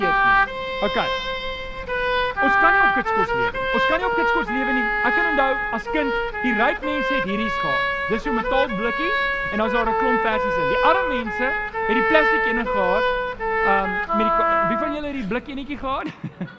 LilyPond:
\new Staff \with { instrumentName = "oboe" } { \time 4/4 \tempo 4 = 128 g'4 c''2. | b'4 g'4. a'8 ais'8 c''8~ | c''8 ais'4 gis'2~ gis'8~ | gis'8 ais'4 gis'4 c''4 cis''8~ |
cis''4. a'8 b'8 cis''4.~ | cis''8 b'8 a'4 b'2 | gis'4 a'2 b'4~ | b'8 a'4 gis'8 e'2 | }